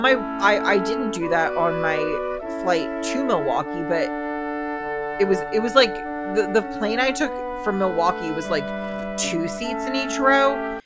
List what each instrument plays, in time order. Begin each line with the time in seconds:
0.00 bassoon A3, clarinet C#4, oboe E4, flute A4
1.20 bassoon B3, clarinet F#4, oboe B4, flute D5
2.39 bassoon C#4, clarinet E4, oboe A4, flute E5
3.60 clarinet D4, bassoon D4, flute F#5
4.80 bassoon D3
6.03 bassoon D4
6.58 bassoon C#4
7.20 bassoon B3, oboe B4
7.81 bassoon A3
8.39 bassoon G3, flute E5
9.61 bassoon A3, clarinet C#4, oboe A4
10.22 oboe G4